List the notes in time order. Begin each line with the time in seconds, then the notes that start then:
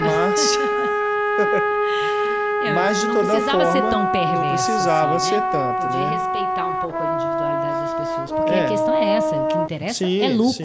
0.00 G#4
3.53 F#4
6.89 E4
8.29 D#4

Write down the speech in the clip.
Mas, É, mas de não toda precisava forma, ser tão perverso. não precisava assim, ser né? tanto, Podia né? respeitar um pouco a individualidade das pessoas. Porque É. a questão é essa. O que interessa Sim, é lucro.